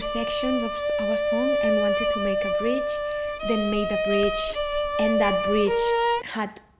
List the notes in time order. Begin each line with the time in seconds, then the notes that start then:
0.00 D5
3.39 D#5
4.54 D5
5.66 A#4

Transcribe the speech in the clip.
sections of our song and wanted to make a bridge, then made a bridge, and that bridge had